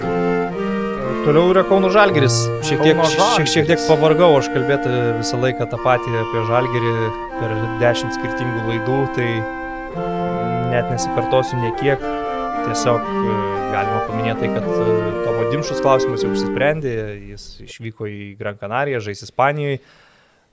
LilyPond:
<<
  \new Staff \with { instrumentName = "flute" } { \time 4/4 \tempo 4 = 115 f''4 dis''2 d''4~ | d''4 g''2 f''4~ | f''2. ais''4~ | ais''2 g''2~ |
g''2. f''4~ | f''4 g''4 a''8 g''8 f''4~ | f''4 ais''4 g''4 f''8 dis''8 | d''8 dis''8 d''4 c''4 ais'4 | }
  \new Staff \with { instrumentName = "viola" } { \time 4/4 a'4 ais'4 c''4 ais'4~ | ais'1~ | ais'2. d''4~ | d''2 c''2~ |
c''1~ | c''2. d''4~ | d''2 dis''8 d''8 c''8 ais'8 | a'4 ais'4 g'2 | }
  \new Staff \with { instrumentName = "clarinet" } { \time 4/4 c'4 g'4 f'2~ | f'4 dis'2 d'4~ | d'2. f'4~ | f'2 e'2~ |
e'2. a'4~ | a'4 e'4 f'8 g'8 a'4 | d'4 g'2 c'4 | f'2 dis'4 d'4 | }
  \new Staff \with { instrumentName = "double bass" } { \time 4/4 f4 g4 a4 ais4 | ais,4 dis2 ais4~ | ais1~ | ais2 c'2~ |
c'2. f4~ | f4 c'4 f'8 e'8 d'8 c'8 | ais8 a8 g4 c'8 ais8 a8 g8 | f4 ais4 c'4 g4 | }
>>